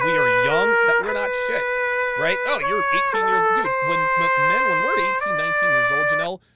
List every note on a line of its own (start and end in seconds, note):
0.00 0.50 B4
0.50 1.02 A#4
1.07 2.61 B4
2.61 3.13 C#5
3.13 3.64 A4
3.64 5.20 C5
5.20 6.24 D5